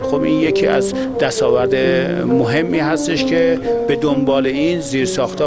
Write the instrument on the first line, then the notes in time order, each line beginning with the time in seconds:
tuba
0.00 C4
0.46 G3
0.91 C4
1.13 A#3
1.35 A3
1.58 G3
1.82 F3
2.27 A#3
2.72 D#4
2.92 D4
3.16 C4
3.64 A#3
4.08 C4
4.53 C#4
5.00 F#3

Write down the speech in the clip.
خب این یکی از دستاورد مهمی هستش که به دنبال این زیرساختها